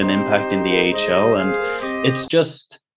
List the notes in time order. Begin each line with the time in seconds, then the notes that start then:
0.00 C4 D#4 G4 C5
0.68 A#3
0.91 G#3 C5 D#5
1.12 G3
1.36 G#3 G#4 F5
1.59 A#3
1.79 C4 G4 D#5